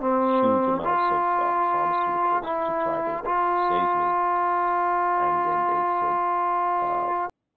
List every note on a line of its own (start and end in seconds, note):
0.00 0.81 C4
0.84 2.42 F4
2.42 3.23 E4
3.25 7.30 F4